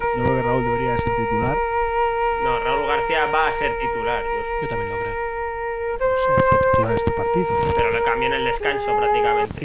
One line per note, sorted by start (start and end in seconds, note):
0.00 5.98 A#4
5.99 6.85 C5
6.86 8.58 A#4
8.60 9.45 G#4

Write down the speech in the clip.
Yo creo que Raúl debería de ser titular. No, Raúl García va a ser titular, Josu. Yo también lo creo. No sé, fue titular este partido. Pero lo cambió en el descanso prácticamente.